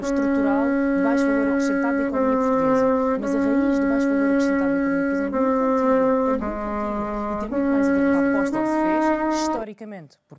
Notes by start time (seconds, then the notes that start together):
0.00 C#4
2.12 C4
3.20 C#4
5.31 C4
6.40 G#3
7.50 C#4
8.51 D#4